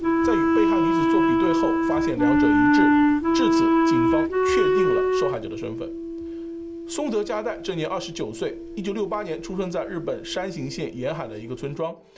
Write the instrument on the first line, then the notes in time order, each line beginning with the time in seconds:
clarinet
0.00 E4
2.15 D4
3.20 E4
4.29 F#4
5.35 E4